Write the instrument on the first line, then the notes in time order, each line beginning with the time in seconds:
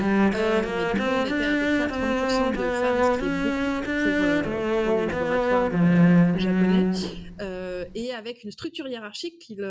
cello
0.00 G3
0.32 A3
0.63 A#3
0.98 C4
1.27 D4
1.89 C4
2.55 B3
3.19 C#4
3.85 D4
4.44 A3
5.12 B3
5.71 F3
6.39 F#3